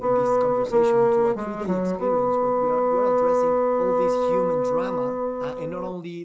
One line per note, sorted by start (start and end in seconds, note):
0.00 0.65 B3
0.71 1.35 A#3
1.35 1.66 G#3
1.66 1.98 F#3
1.98 5.89 B3